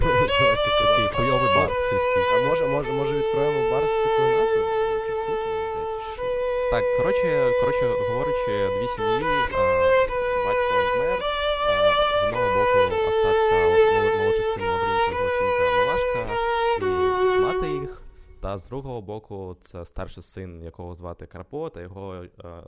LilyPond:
\new Staff \with { instrumentName = "violin" } { \time 4/4 \tempo 4 = 107 b'8 cis''8 d''4 cis''4 b'4~ | b'4 a'2.~ | a'2. b'4~ | b'1 |
a'8 b'8 c''4 b'2 | d''2 b'4 a'4~ | a'2 ais'4 b'4~ | b'4 ais'4 fis'2 | }